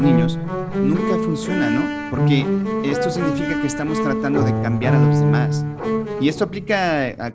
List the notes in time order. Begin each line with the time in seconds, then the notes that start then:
0.00 E3
0.46 F#3
0.71 G3
0.97 A3
1.48 D4
2.16 D3
2.42 G3
2.64 A3
2.92 B3
3.18 C#4
3.38 D4
3.86 A3
4.37 A2
4.83 D3
5.83 A3
6.05 G#3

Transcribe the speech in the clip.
niños nunca funciona, ¿no? Porque esto significa que estamos tratando de cambiar a los demás. Y esto aplica